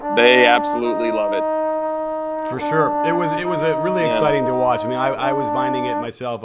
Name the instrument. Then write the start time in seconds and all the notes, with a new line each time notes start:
trombone
0.00 D4
0.83 D#4
2.59 D4
3.43 D#4
5.20 D4